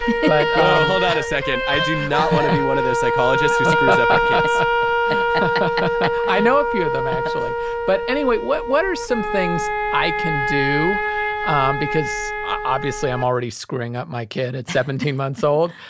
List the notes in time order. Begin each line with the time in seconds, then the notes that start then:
0.00 A#4
1.40 C5
2.11 A#4
9.08 G#4